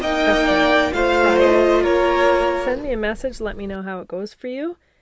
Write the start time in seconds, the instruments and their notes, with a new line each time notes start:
0.00 cello A#3, viola D#4, violin D#5 G5
0.45 violin D5
0.92 cello A3, viola F4, violin C5 F5
1.39 violin D#5
1.82 cello A#3, violin A#4 C#5